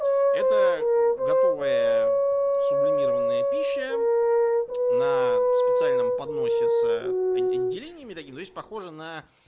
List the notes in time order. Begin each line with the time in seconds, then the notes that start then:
0.00 C#5
0.38 C5
0.78 A#4
1.17 C5
1.58 C#5
3.89 A#4
4.68 B4
6.25 A#4
7.01 F#4